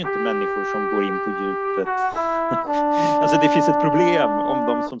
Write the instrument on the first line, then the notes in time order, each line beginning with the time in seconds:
trombone
0.03 G4
1.85 F#4
2.15 E4
2.66 D4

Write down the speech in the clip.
inte människor som går in på djupet. alltså det finns ett problem om de som